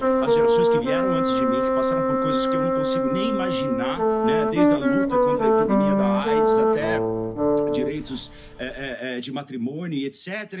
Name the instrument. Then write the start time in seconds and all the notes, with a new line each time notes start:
bassoon
0.00 C4
0.25 A#3
0.84 C4
3.96 A3
4.54 D4
4.79 C#4
5.09 B3
5.37 A3
5.67 G3
6.23 A3
6.78 A2
7.35 D3